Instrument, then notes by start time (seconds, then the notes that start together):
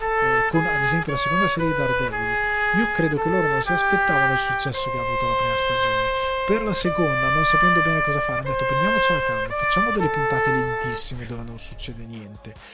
oboe
0.00 A4
0.52 G#4
1.07 C#5
1.58 B4
2.11 G#4
3.16 A4
3.65 G4
4.73 C5
6.84 D5
8.44 C5
9.49 D5
9.98 A4